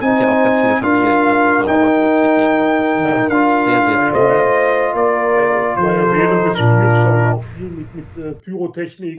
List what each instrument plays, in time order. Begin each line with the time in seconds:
0.00 tuba C4, trombone D#4, horn C5, trumpet G#5
0.82 tuba D4, trombone F4, horn A#4, trumpet F5
1.66 trombone D#4, tuba D#4, trumpet G5
3.28 tuba D4, trombone F4, trumpet F5
4.10 tuba A3, horn C5, trumpet D#5
4.93 tuba A#3, horn A#4, trumpet D5
5.76 tuba F3, horn A4, trumpet C5
6.16 trombone D#4
6.54 tuba A#2, trombone D4, horn F4, trumpet A#4